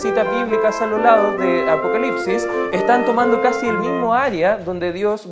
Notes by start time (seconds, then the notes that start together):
0.00 G3 G4 B4 G5
0.25 F4
0.46 A3 E4 A4 C5
0.94 B3 D4 G4 D5
1.35 C4 E5
1.80 A3 F4 F5
2.24 A#3 D5
2.49 A3 C4
2.69 G3 D4 A#4 D#5
3.15 A3 C4 C5 F5
3.38 A#4
3.62 F3 F4 A4
3.84 D#5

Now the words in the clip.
citas bíblicas a los lados de Apocalipsis, están tomando casi el mismo área donde Dios